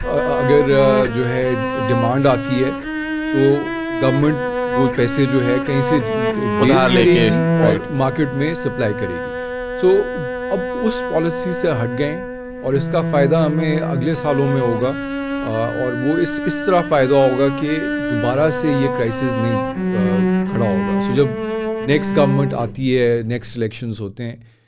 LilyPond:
\new Staff \with { instrumentName = "cello" } { \time 4/4 \tempo 4 = 85 b4 gis8 ais8 c'4 cis'4 | dis'4 e'4 b4 cis'4 | b8 a8 gis8 fis8 e4 b4~ | b1~ |
b2 e2 | b4 cis'4 d'2 | cis'4 d'4 b4 c'4 | fis4 g4 a4 g4 | }